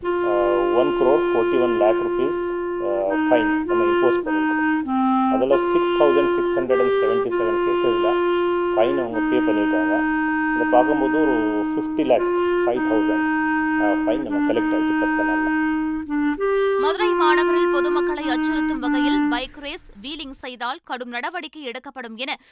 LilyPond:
\new Staff \with { instrumentName = "clarinet" } { \time 4/4 \tempo 4 = 99 f'1~ | f'4 dis'4 f'4 dis'4 | c'4 f'2 g'4 | f'2. dis'4~ |
dis'1 | f'4 dis'2~ dis'8 d'8 | dis'2~ dis'8 d'8 g'4 | f'2 dis'4 d'4 | }